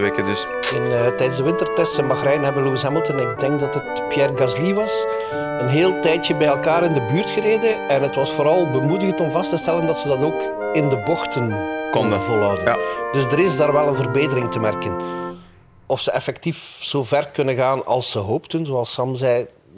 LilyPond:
<<
  \new Staff \with { instrumentName = "trumpet" } { \time 4/4 \tempo 4 = 125 d''2. cis''4 | d''2 e''4 fis''4~ | fis''4 e''2 fis''4~ | fis''2 g''2~ |
g''2~ g''8 f''8 g''4~ | g''2 f''2 | g''4 f''4 dis''4 d''4 | c''4 ais'4 a'2 | }
  \new Staff \with { instrumentName = "horn" } { \time 4/4 a'4 b'2 a'4~ | a'2 cis''8 b'8 a'4 | b'2 cis''4 d''4 | a'4 c''4 ais'2~ |
ais'1 | d''4 g'4 c''4 ais'4~ | ais'2~ ais'8 c''8 ais'8 gis'8 | g'2 f'2 | }
  \new Staff \with { instrumentName = "trombone" } { \time 4/4 fis'2 e'2 | fis'2 a'8 g'8 fis'8 e'8 | d'4 g'4 a'2 | d'1~ |
d'4 dis'2. | d'4 dis'2 d'4 | dis'4 f'4 g'8 f'4.~ | f'4 e'8 c'2~ c'8 | }
  \new Staff \with { instrumentName = "tuba" } { \time 4/4 d'8 cis'8 b8 a8 g8 e8 a4 | d2 a4 d'8 cis'8 | b8 a8 g4 a4 d4 | d'4 d4 g2~ |
g4 dis4 dis'4. d'8 | c'8 b8 c'8 ais8 gis4 ais4 | dis'4 d'4 g8 a8 ais8 b8 | c'4 c4 f2 | }
>>